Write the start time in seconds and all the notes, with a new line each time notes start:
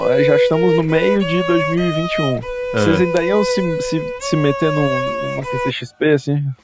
0.00 B4
0.52 A#4
0.88 B4
1.20 C#5
1.77 D#5
2.41 B4
4.20 C#5
5.43 B4